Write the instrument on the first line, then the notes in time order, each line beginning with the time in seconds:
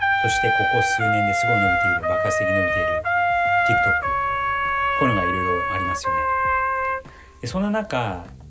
trumpet
0.00 G5
1.00 F5
2.02 D#5
3.04 F5
4.01 C#5
6.03 C5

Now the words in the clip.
そしてここ数年ですごい伸びている爆発的に伸びている TikTok こういうのがいろいろありますよね。でそんな中